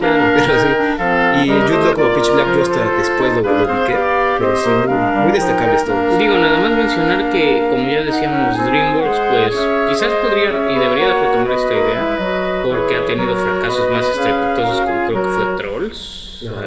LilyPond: <<
  \new Staff \with { instrumentName = "flute" } { \time 4/4 \tempo 4 = 123 f''4 g''4 f''4 dis''4 | d''4 c''2 f''4~ | f''4 dis''4 f''4 g''4 | f''1~ |
f''8 fis''4 gis''4 fis''4 e''8~ | e''8 dis''4 e''4 fis''4 dis''8~ | dis''8 e''8 dis''4 cis''2 | dis''4 f''2 cis''4 | }
  \new Staff \with { instrumentName = "oboe" } { \time 4/4 ais'2 a'4 ais'8 c''8 | d''8 ais'4 a'4. b'8 c''8 | d''4 c''4 ais'2~ | ais'1~ |
ais'4. gis'4 c''4 cis''8~ | cis''8 c''4 cis''2 b'8~ | b'2. ais'4 | b'2 ais'8 gis'8 ais'4 | }
  \new Staff \with { instrumentName = "clarinet" } { \time 4/4 d'4 dis'8 d'8 c'4 g'4 | f'2. gis'4 | g'2 d'4 dis'4 | d'1~ |
d'8 dis'2 gis'4.~ | gis'2~ gis'8 fis'4.~ | fis'8 e'8 fis'4 gis'4 fis'4~ | fis'4 gis'4 fis'8 f'8 fis'4 | }
  \new Staff \with { instrumentName = "bassoon" } { \time 4/4 ais4 dis4 f4 g8 a8 | ais4 f4 f'8 dis'8 d'8 c'8 | b4 c'8 ais8 gis8 g8 f8 dis8 | ais1~ |
ais8 dis'8 cis'8 c'4 gis4 cis'8~ | cis'8 gis4 cis'8 b8 ais4 b8 | ais8 gis8 fis4 e4 fis4 | b4 cis'4 cis4 fis4 | }
>>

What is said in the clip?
claro. Pero sí. Y Jude Law como Pitch Black yo hasta después lo, lo ubiqué. Pero sí, muy, muy destacables todos. Digo, nada más mencionar que, como ya decíamos, DreamWorks, pues quizás podría y debería retomar esta idea, porque ha tenido fracasos más estrepitosos, como creo que fue Trolls, Ajá.